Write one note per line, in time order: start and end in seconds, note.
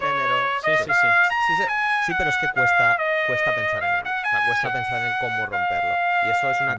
0.00 0.63 C#5
0.63 0.84 D#5
0.88 1.29 F5
1.29 1.68 A#5
1.68 2.10 G#5
2.10 2.52 F#5
2.55 2.98 F5
2.98 3.80 D#5
3.80 4.02 F5
4.04 4.23 F#5
4.23 4.65 G#5
4.65 5.49 F#5
5.52 6.77 F5